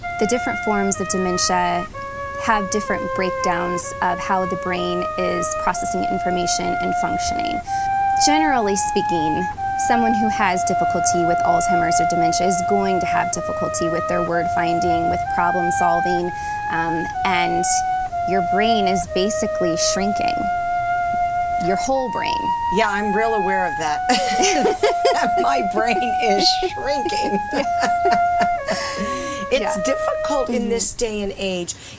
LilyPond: \new Staff \with { instrumentName = "flute" } { \time 4/4 \tempo 4 = 63 f''4 dis''4 cis''4 c''4 | cis''4 dis''4 f''2 | g''4 gis''4 g''4 f''4~ | f''2 dis''4 f''4 |
g''4 gis''4 fis''4 f''4 | dis''4 f''2 ais''4 | gis''4 fis''4 f''4 fis''4 | gis''4 f''4 cis''4 dis''4 | }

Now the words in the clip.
the different forms of dementia have different breakdowns of how the brain is processing information and functioning. Generally speaking, someone who has difficulty with Alzheimer's or dementia is going to have difficulty with their word finding, with problem solving, um, and your brain is basically shrinking your whole brain. Yeah, I'm real aware of that. My brain is shrinking. it's yeah. difficult mm-hmm. in this day and age,